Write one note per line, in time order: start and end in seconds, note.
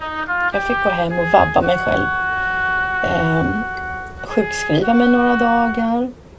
0.00 0.26 D#4
0.27 0.51 F4
0.51 1.05 G4
1.09 1.61 G#4
1.61 4.28 F#4
4.28 4.81 G#4
4.81 5.88 F#4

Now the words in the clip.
Jag fick gå hem och vabba mig själv. Ehm, sjukskriva mig några dagar.